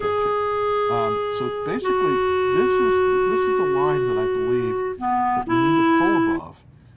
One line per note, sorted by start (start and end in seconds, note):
0.00 1.81 G#4
1.81 4.95 F#4
4.98 5.44 B3
5.46 6.39 E4